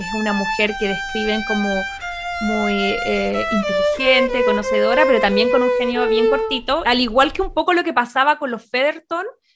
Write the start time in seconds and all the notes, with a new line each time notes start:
0.00 A5
0.67 G5
2.00 F5
3.33 E5
3.62 D5
3.98 C5
4.29 B4
4.62 C5
5.28 B4
5.93 A4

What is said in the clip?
Es una mujer que describen como muy eh, inteligente, conocedora, pero también con un genio bien cortito. Al igual que un poco lo que pasaba con los Featherton,